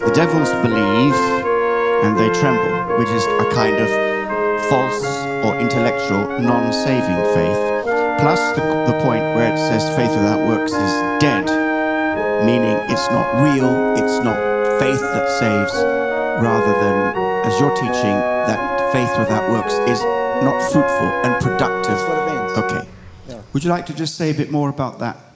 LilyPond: <<
  \new Staff \with { instrumentName = "trumpet" } { \time 4/4 \tempo 4 = 84 ais'4. c''8 cis''4 c''4 | cis''4 dis''4 c''4 f''4~ | f''8. fis''16 gis''2 f''4 | g''2. gis''4 |
g''4 gis''2 fis''4~ | fis''4 f''4 fis''4 gis''4 | ais''4 gis''2 ais''8 gis''8 | ais''4 gis''4 fis''2 | }
  \new Staff \with { instrumentName = "horn" } { \time 4/4 f'4 ais'8 a'8 ais'4 a'4 | ais'2 gis'2~ | gis'2 c''4 ais'4~ | ais'1~ |
ais'4 c''4 cis''4 gis'4 | c''4 cis''2 b'4 | ais'4 dis''4 cis''4. b'8 | cis''4. b'8 ais'2 | }
  \new Staff \with { instrumentName = "trombone" } { \time 4/4 cis'8 dis'8 f'2.~ | f'4 dis'2 cis'4~ | cis'4 dis'2 d'4 | dis'2. f'4 |
dis'2 f'4 dis'4 | gis'2 cis'8 dis'8 f'4 | fis'2 f'4 fis'4~ | fis'4 f'4 fis'2 | }
  \new Staff \with { instrumentName = "tuba" } { \time 4/4 ais8 c'8 cis'8 c'8 ais4 f4 | ais8 gis8 g4 gis4 cis4 | cis'4 c'4 gis4 ais4 | dis2 dis'4 d'4 |
dis'4 gis4 cis'4 c'4 | gis4 cis'4 ais4 gis4 | fis4 b4 cis'4 fis8 gis8 | ais8 b8 cis'4 fis2 | }
>>